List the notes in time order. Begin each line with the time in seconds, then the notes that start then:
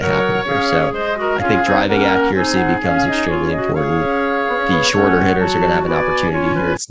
0.00 F#3 A#4 C#5 F#5
0.44 C#4 G#4 F5
0.92 G#3 C5 D#5
1.16 F#4 A#4
1.37 C#4 F4 G#4 F5
1.64 C4 D#4
1.87 A#3 C#4 A#4 F#5
2.34 C4 D#4 G#4 G#5
2.55 F#5
2.81 C#4 F5
3.07 D#4 D#5
3.27 C#3 F4 C#5
3.50 F#4 D#5
3.74 G#4 C#5 F5
3.98 C#4
4.48 B3
4.57 C#4
4.69 B3
4.92 A3 C#4 F#5
5.15 G#3
5.37 F#3 F#4 A5
5.84 B3 D5 G#5
6.30 C#4 F4 C#5
6.55 B4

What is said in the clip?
to happen here. So I think driving accuracy becomes extremely important. The shorter hitters are going to have an opportunity here. It's